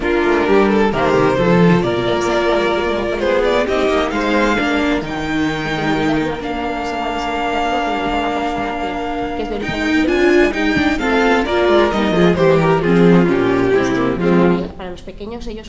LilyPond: <<
  \new Staff \with { instrumentName = "violin" } { \time 4/4 \tempo 4 = 131 ais'2 c''2 | d''2. c''8 d''8 | dis''4 f''2 g''4~ | g''2 f''2~ |
f''1~ | f''4 g''4 gis''4 g''4 | f''4 d''4 dis''4 c''8 ais'8 | gis'4 g'2 f'4 | }
  \new Staff \with { instrumentName = "violin" } { \time 4/4 f'4 g'8 a'8 ais'4 a'4 | ais'2. gis'4 | g'4 c''4 ais'2~ | ais'1~ |
ais'1~ | ais'1 | a'4 ais'4. gis'8 g'4 | f'2 e'4 c'4 | }
  \new Staff \with { instrumentName = "viola" } { \time 4/4 d'2 g'4 f'4~ | f'1 | dis'2 d'4 dis'4~ | dis'2 d'2~ |
d'1~ | d'4 dis'4 f'4 dis'8 d'8 | c'4 f'4 dis'8 f'8 g'4 | c'4 cis'4 c'8 ais8 gis4 | }
  \new Staff \with { instrumentName = "cello" } { \time 4/4 ais8 a8 g4 dis4 f4 | ais2. b4 | c'8 ais8 gis4 ais4 dis4~ | dis2 ais2~ |
ais1~ | ais4 dis'4 d'4 dis'4 | f'4 ais8 gis8 g8 f8 e4 | f4 ais,4 c4 f4 | }
>>